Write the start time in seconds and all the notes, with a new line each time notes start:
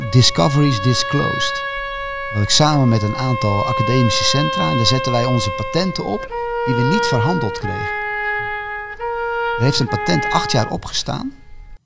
0.00 C#5
2.70 C5
6.29 A#4
7.62 G#4
8.98 A#4
9.86 G#4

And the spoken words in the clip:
Discoveries Disclosed. Dat ik samen met een aantal academische centra en daar zetten wij onze patenten op die we niet verhandeld kregen. Er heeft een patent acht jaar opgestaan